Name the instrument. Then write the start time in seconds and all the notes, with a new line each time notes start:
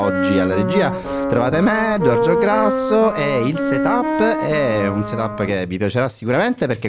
bassoon
0.00 C#4
0.50 F#3
1.03 C#3
1.50 G#3
1.99 A#3
2.48 C4
3.00 G#3
3.53 C#4
4.00 D#4
4.50 G#3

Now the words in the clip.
Oggi alla regia trovate me, Giorgio Grasso e il setup è un setup che vi piacerà sicuramente perché